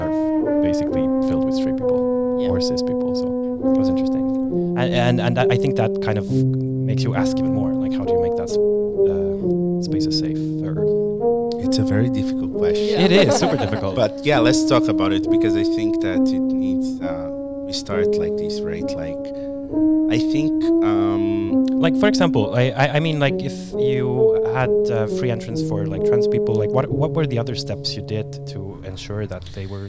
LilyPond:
\new Staff \with { instrumentName = "tuba" } { \time 4/4 \tempo 4 = 67 dis'8 d'8 c'4 b2 | c'4 f4 g4 c4 | c'4 ais8 gis8 g8 f8 dis4 | gis8 ais8 c'4 gis4 cis'4 |
dis'4 e'4 c'4 cis'4 | gis4 cis'4 dis'4 e'4 | c'4 cis'4 fis8 gis8 a8 gis8 | fis8 dis8 gis4 cis2 | }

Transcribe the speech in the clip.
are f- basically filled with straight people Yeah. or cis people. So it was interesting, and and and I think that kind of makes you ask even more, like how do you make that sp- uh, spaces safer? It's a very difficult question. Yeah. It is super difficult. But yeah, let's talk about it because I think that it needs. Uh, we start like this, right? Like, I think. Um, Like for example, I I, I mean like if you had uh, free entrance for like trans people, like what what were the other steps you did to ensure that they were